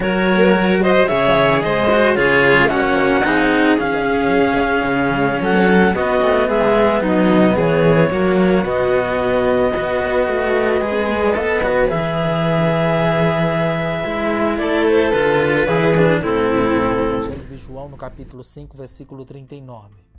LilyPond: <<
  \new Staff \with { instrumentName = "clarinet" } { \time 4/4 \tempo 4 = 111 cis''4. dis''8 e''4 dis''4 | cis''4 fis''2 f''4~ | f''2 fis''4 dis''4 | e''4 dis''4 cis''2 |
dis''1~ | dis''2 e''2~ | e''2. d''8 c''8 | b'2 a'2 | }
  \new Staff \with { instrumentName = "violin" } { \time 4/4 ais'4. c''8 cis''4 c''4 | gis'4 fis'4 gis'2~ | gis'2 a'4 fis'4 | gis'4 dis'4 gis'4 fis'4~ |
fis'2 b'2~ | b'1~ | b'2. a'4~ | a'4 gis'4 e'2 | }
  \new Staff \with { instrumentName = "cello" } { \time 4/4 fis'2 gis'4. fis'8 | f'4 cis'4 dis'4 cis'4~ | cis'2. b4~ | b2. ais4 |
b2 fis'2 | gis'4 a'8 fis'8 gis'2~ | gis'2 e'2 | f'4 e'8 d'8 c'2 | }
  \new Staff \with { instrumentName = "cello" } { \time 4/4 fis2 cis4 gis4 | cis4 ais4 c'4 cis'4~ | cis'4 cis4 fis4 b8 a8 | gis4 fis4 e4 fis4 |
b,2 b4 a4 | gis4 b4 e2~ | e2 gis4 a4 | d4 e4 a,2 | }
>>